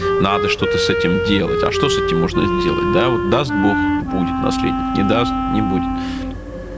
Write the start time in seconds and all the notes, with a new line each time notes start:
0.00 G4
0.27 G#4
0.59 A#4
1.43 G#4
1.72 G4
2.31 F4
3.45 D4
4.04 C4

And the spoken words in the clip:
надо что-то с этим делать. А что с этим можно сделать? Да, вот даст Бог, будет наследник, не даст, не будет.